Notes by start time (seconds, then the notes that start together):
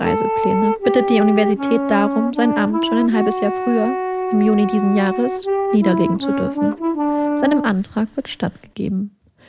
0.00 A4
0.79 G4
1.55 C#4
2.33 D4
2.70 E4
3.09 F#4
5.41 G4
5.78 E4
6.17 C#4
6.54 D4
6.77 E4
6.94 D4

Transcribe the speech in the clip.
Reisepläne, bittet die Universität darum, sein Amt schon ein halbes Jahr früher, im Juni diesen Jahres, niederlegen zu dürfen. Seinem Antrag wird stattgegeben.